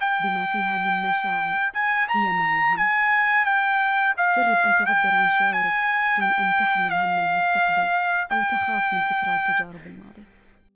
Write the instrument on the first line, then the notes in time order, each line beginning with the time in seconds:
trumpet
0.00 G5
1.73 G#5
2.08 A#5
2.77 G#5
3.45 G5
4.17 F5
4.85 G5
5.52 G#5
6.21 G5
6.89 F5
8.29 G5